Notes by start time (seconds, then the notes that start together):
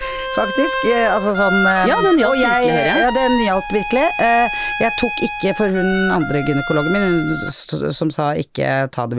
0.00 C5
1.34 F5
1.74 D#5
2.18 F5
2.66 G5
3.07 A#5
3.51 G#5
5.74 F#5
6.19 F5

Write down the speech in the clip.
faktisk. Eh, Altså sånn eh, Ja, den hjalp jeg- virkelig, hører jeg. Ja, den hjalp virkelig. Eh, Jeg tok ikke for hun andre gynekologen min, hun som sa ikke ta det